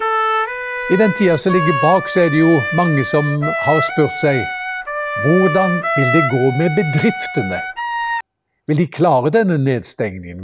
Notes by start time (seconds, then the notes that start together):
0.00 A4
0.46 B4
1.48 C#5
1.94 D5
3.41 E5
3.88 F#5
4.86 D5
5.82 E5
6.29 F#5
7.76 A#5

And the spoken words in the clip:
I den tida som ligger bak, så er det jo mange som har spurt seg hvordan vil det gå med bedriftene? Vil de klare denne nedstengningen?